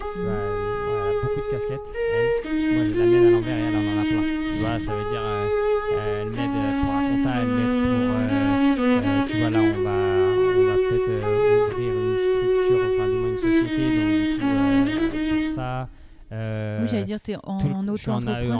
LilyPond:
\new Staff \with { instrumentName = "viola" } { \time 4/4 \tempo 4 = 123 gis'1 | ais'4 dis'4 f'4 dis'4~ | dis'2 gis'2~ | gis'4 cis'2 b4~ |
b4 cis'4 b8 cis'8 dis'8 e'8 | fis'2. gis'4 | fis'2.~ fis'8 e'8 | dis'4. cis'4 dis'16 e'16 dis'4 | }